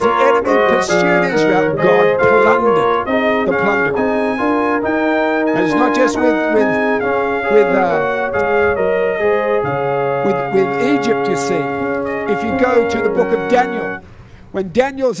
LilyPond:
<<
  \new Staff \with { instrumentName = "trumpet" } { \time 4/4 \tempo 4 = 137 cis''4 dis''4 f''4 fis''4 | dis''4 f''4 cis''4 dis''4 | f''4 gis''2 g''4~ | g''8 gis''4. fis''4 gis''4 |
f''2 fis''4 f''4 | dis''2 f''2~ | f''2.~ f''8 dis''8 | f''2 fis''2 | }
  \new Staff \with { instrumentName = "horn" } { \time 4/4 ais'4 c''4 d''4 dis''8 cis''8 | c''2 ais'4 gis'4~ | gis'2 ais'2~ | ais'2. gis'4~ |
gis'4 cis''2.~ | cis''4 c''4 cis''2 | gis'1~ | gis'4 ais'2. | }
  \new Staff \with { instrumentName = "trombone" } { \time 4/4 f'4 fis'4 gis'4 ais'4 | gis'4 f'2 dis'4 | cis'4 dis'4 f'4 dis'4~ | dis'4 f'4 dis'2 |
cis'4 gis'4 fis'4 gis'4 | ais'4 gis'2. | cis'1~ | cis'1 | }
  \new Staff \with { instrumentName = "tuba" } { \time 4/4 ais4 gis8 fis8 f4 dis4 | gis4 a4 ais4 c'4 | cis'4 c'4 d'4 dis'4~ | dis'4 d'4 dis'4 c'4 |
cis'4. c'8 ais4 gis4 | fis4 gis4 cis2~ | cis2. cis'4~ | cis'8 c'8 ais8 gis8 fis2 | }
>>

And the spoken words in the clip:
the enemy pursued Israel, God plundered the plunderer. And it's not just with with with uh, with with Egypt, you see. If you go to the book of Daniel, when Daniel's